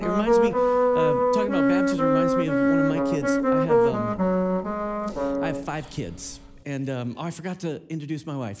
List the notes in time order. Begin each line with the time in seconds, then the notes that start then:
0.00 G#3
0.25 A#3
0.51 B3
1.47 C#4
1.97 C4
2.46 C#4
2.93 C#3
3.21 C#4
3.42 C4
3.67 A#3
3.91 G#3
4.17 F#3
4.63 G#3
5.14 C#3